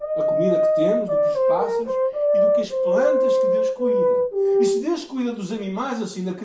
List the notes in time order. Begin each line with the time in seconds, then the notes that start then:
0.00 D#5
1.08 D5
1.35 C5
1.57 A#4
1.86 C5
2.13 D5
2.70 C5
3.77 B4
4.31 G4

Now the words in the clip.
a comida que temos, do que os pássaros e do que as plantas que Deus cuida. E se Deus cuida dos animais assim,